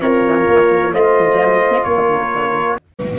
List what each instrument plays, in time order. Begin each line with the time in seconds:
0.00 tuba C4, horn F4, trombone A#4, trumpet C#5
0.48 tuba A#3
0.92 tuba A3, trombone F4, horn C5, trumpet D#5
1.84 tuba A#3, horn A#4, trumpet C#5